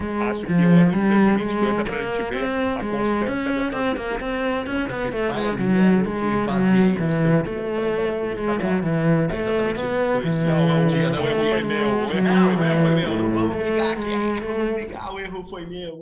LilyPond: \new Staff \with { instrumentName = "cello" } { \time 4/4 \tempo 4 = 129 gis4 f4 g4 gis4 | ais4 c'4 gis4 cis'4 | c'8 ais8 c'4 cis'8 b8 a8 gis8 | fis4 gis4 fis4 e4 |
a2 gis8 fis8 e4 | a4 b4 e2 | a4 gis4 fis4 e4 | a,4 a4 gis4 a4 | }